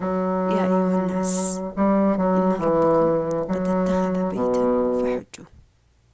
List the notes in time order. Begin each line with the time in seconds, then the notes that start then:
0.00 F#3
1.75 G3
2.17 F#3
2.58 E3
3.47 F#3
4.34 B2